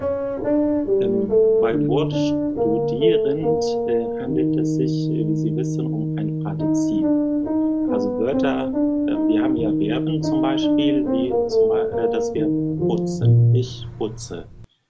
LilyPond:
\new Staff \with { instrumentName = "tuba" } { \time 4/4 \tempo 4 = 141 cis'4 d'4 g4 a4 | d4 d'4 ais4 a4 | ais2 dis2~ | dis2.~ dis8 dis'8~ |
dis'8 d'4 dis'4 b4 c'8~ | c'8 d'4 dis'4 dis4. | dis'4 d'4 c'8 ais8 a4 | ais4 dis4 f4 ais,4 | }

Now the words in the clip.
Ähm, beim Wort studierend äh, handelt es sich, äh, wie Sie wissen, um ein Partizip. Also Wörter, äh, wir haben ja Verben zum Beispiel, wie zum Beispiel, äh, dass wir putzen. Ich putze.